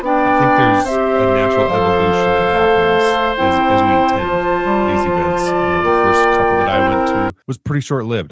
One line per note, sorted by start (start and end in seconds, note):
0.00 0.83 B3
0.00 0.86 D4
0.00 0.84 D5
0.00 0.86 G5
0.83 1.67 C4
0.83 1.71 G4
0.83 5.42 C5
0.83 1.68 E5
1.68 2.51 F3
1.68 3.37 A4
1.68 3.35 F5
2.51 3.35 A3
3.36 4.20 C4
3.36 4.19 E4
3.36 4.17 G5
4.17 4.62 F3
4.17 6.69 F4
4.17 5.84 A5
4.64 5.04 G3
5.04 5.82 F3
5.45 6.70 D5
5.82 6.66 A#3
5.82 7.30 G5
6.70 7.30 C4
6.70 7.30 E4
6.70 6.90 C5
6.90 7.30 A#4